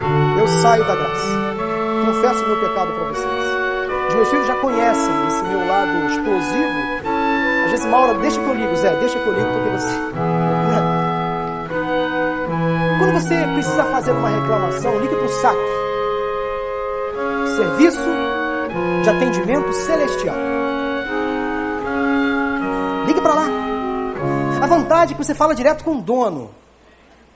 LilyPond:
<<
  \new Staff \with { instrumentName = "oboe" } { \time 4/4 \tempo 4 = 77 fis''2 e''2 | fis''4 d''4 e''4 fis''4 | gis''4 a''4 gis''8 fis''4.~ | fis''4 e''2 fis''4 |
gis''4 fis''4 e''4 dis''4~ | dis''2 f''4 fis''4 | gis''4 cis''4 fis''2 | f''4 dis''2 cis''4 | }
  \new Staff \with { instrumentName = "saxophone" } { \time 4/4 a'4 d''4 cis''2~ | cis''4 b'4 a'2 | b'4 a'8 b'8 cis''4 b'4~ | b'8 a'8 gis'2 b'4~ |
b'4 ais'8 c''8 cis''4 c''4~ | c''2 cis''8 c''8 cis''4 | b'4 ais'8 b'8 cis''4 gis'4~ | gis'4 ais'4 gis'8 fis'8 f'4 | }
  \new Staff \with { instrumentName = "clarinet" } { \time 4/4 fis'8 g'8 a'2. | fis'2 e'4 d'4~ | d'4 e'2. | dis'4 b2 dis'4 |
e'8 dis'8 cis'8 dis'8 e'8 fis'8 gis'4~ | gis'2. cis'8 dis'8 | f'4 fis'4 cis'4 dis'4 | cis'2 c'4 gis4 | }
  \new Staff \with { instrumentName = "double bass" } { \time 4/4 d8 e8 fis8 g8 a2 | ais4 b4 cis'4 d'4 | b4 cis'4 b8 a8 b4 | b,4 e2 b4 |
e4. dis8 cis4 gis4~ | gis2 cis'4 ais4 | f4 fis8 gis8 ais4 c'4 | cis'4 fis4 gis4 cis4 | }
>>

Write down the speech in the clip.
eu saio da graça. Confesso o meu pecado para vocês. Os meus filhos já conhecem esse meu lado explosivo. Às vezes, Maura, deixa que eu ligo, Zé, deixa que eu ligo porque você. Não é verdade? Quando você precisa fazer uma reclamação, ligue para o SAC Serviço de Atendimento Celestial. Ligue para lá. A vantagem é que você fala direto com o dono.